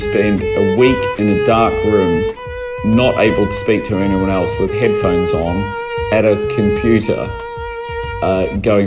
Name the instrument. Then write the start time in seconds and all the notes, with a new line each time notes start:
violin
0.00 G#4
0.40 A4
0.78 B4
1.18 G#4
1.55 A4
2.35 B4
3.92 A#4
4.67 G#4
5.44 A#4
6.22 G#4
7.02 A#4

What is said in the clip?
spend a week in a dark room, not able to speak to anyone else with headphones on at a computer. Uh, going